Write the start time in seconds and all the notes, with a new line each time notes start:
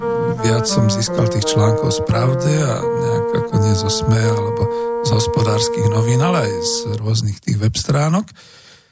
0.00 A#3
0.37 A3
0.68 G3
1.06 F3
1.40 D#3
2.08 F3
2.79 A#3
3.49 A3
4.21 A#3